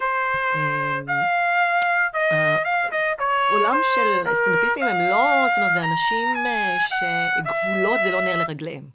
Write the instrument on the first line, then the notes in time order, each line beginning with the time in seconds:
trumpet
0.00 C5
1.07 F5
2.13 D#5
2.64 F5
2.91 D#5
3.19 C#5
3.71 C5
4.25 A#4
4.80 F5
5.82 A#5
6.35 G#5
6.90 F#5
7.44 E5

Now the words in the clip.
אה, העולם של סטנדאפיסטים הם לא, זאת אומרת, זה אנשים אה, שגבולות זה לא נר לרגליהם,